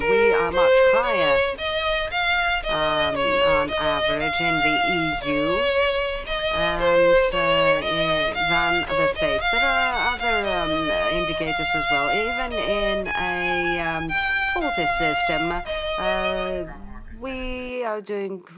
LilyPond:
\new Staff \with { instrumentName = "violin" } { \time 4/4 \tempo 4 = 115 ais'4 c''4 cis''4 dis''4 | f''4 dis''4 cis''4 dis''4 | f''2 cis''2 | dis''4 c''4 cis''4 dis''4 |
f''4 cis''8 dis''8 f''4 fis''8 f''8 | dis''2 f''2 | dis''4 gis''2 g''4 | f''2 dis''2 | }